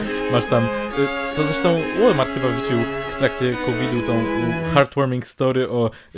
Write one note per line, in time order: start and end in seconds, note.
0.00 0.46 C4
0.00 0.44 D#4
0.00 0.48 G#4
0.00 0.92 G#5
0.45 0.90 G#3
0.45 1.31 G#4
0.45 0.89 C5
0.89 1.35 C#4
0.89 1.75 C#5
0.89 1.34 F5
1.31 1.77 A#3
1.31 1.75 C#4
1.31 1.76 F#5
1.75 2.20 C4
1.75 2.22 D#4
1.75 3.50 G#4
1.75 1.98 G#5
2.00 2.21 F#5
2.20 2.63 C#4
2.20 3.52 C#4
2.20 3.50 E5
2.65 3.08 C#3
3.10 3.52 C#4
3.50 3.72 B3
3.50 3.95 D#4
3.50 4.82 B4
3.50 3.94 F#5
3.72 3.94 A3
3.95 4.40 G#3
3.95 4.61 E4
3.95 4.82 G#5
4.41 4.82 E3
4.65 4.82 D#4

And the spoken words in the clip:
i masz tam y, to zresztą Walmart chyba wrzucił w trakcie COVID-u tą heartwarming story o